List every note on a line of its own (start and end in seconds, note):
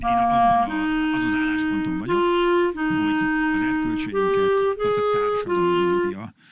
0.02 0.67 A#3
0.67 2.04 D#4
2.06 2.73 F4
2.73 4.09 D#4
4.11 4.76 G4
4.76 5.44 G#4
5.45 6.13 F4